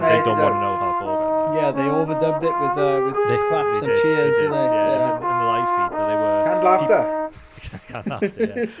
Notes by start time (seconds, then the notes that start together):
0.00 F4
1.04 D#4
1.73 C#4
2.06 D#4
2.42 F4
2.77 G4
3.13 G#4
3.84 A#4
4.50 D#4
5.21 F4
5.92 D#4